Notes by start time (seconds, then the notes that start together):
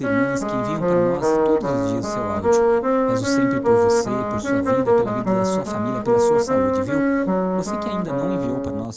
0.02 C#4
0.40 G#3
0.79 F3
1.20 D#3
1.61 C#3
2.01 G#3
2.42 A#3
2.82 C4
3.21 C#4
3.63 A#3
4.05 G#3
4.42 C#4
4.65 C4
4.85 A#3
5.04 G#3
5.25 F#3
5.65 G#3
6.05 A#3
6.46 C4
6.86 C#4
7.26 F#3
7.64 G#3
8.05 C#3